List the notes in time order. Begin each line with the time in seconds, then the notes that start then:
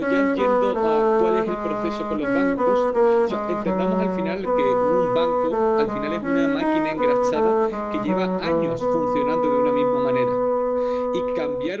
0.00 C#4
0.37 B3
0.74 A3
1.45 G#3
2.21 C#4
2.56 B3
2.93 A#3
3.28 G#3
3.64 F#3
4.44 B3
5.50 A3
5.86 G#3
6.21 C#4
6.59 D#4
6.96 B3
7.32 A3
7.70 G#3
8.06 F#3
8.41 E3
8.78 B3